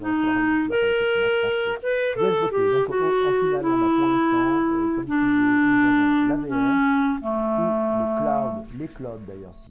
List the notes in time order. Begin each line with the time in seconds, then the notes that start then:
0.00 D#4
0.69 A#4
1.82 B4
2.15 A4
2.51 G4
2.88 F#4
3.60 E4
5.06 D4
6.46 C#4
7.20 A3